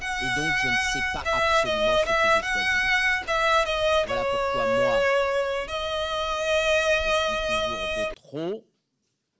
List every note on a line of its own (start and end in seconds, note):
0.00 1.22 F#5
1.25 1.64 E5
1.64 2.05 D#5
2.06 2.42 E5
2.42 3.23 F#5
3.27 3.65 E5
3.65 4.06 D#5
4.07 5.67 C#5
5.67 8.10 D#5